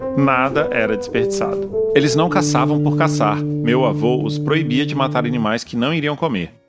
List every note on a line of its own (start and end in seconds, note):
0.00 0.55 C4
0.56 1.12 B3
1.13 1.69 G3
1.71 2.26 A3
2.26 5.45 D3